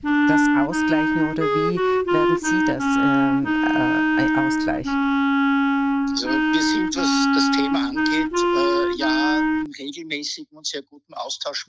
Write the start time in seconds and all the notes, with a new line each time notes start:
0.03 D4
0.69 D#4
1.38 G#4
1.74 F#4
2.05 F4
2.40 D#4
2.76 C#4
3.42 D#4
4.83 C#4
6.23 D#4
6.93 C#4
7.92 D#4
8.30 F4
8.97 D#4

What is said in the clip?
das ausgleichen oder wie werden Sie das ähm, äh, ausgleichen? Also wir sind, was das Thema angeht, äh, ja in regelmäßigem und sehr gutem Austausch